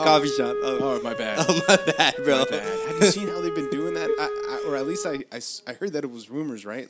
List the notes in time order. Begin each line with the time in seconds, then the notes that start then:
0.00 G#4
1.03 C#5
2.12 B4
2.62 A4
3.14 G#4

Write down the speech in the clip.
oh. coffee shop." Oh, Oh, my bad. oh, my bad, bro. My bad. Have you seen how they've been doing that? I, I, or at least I, I heard that it was rumors, right?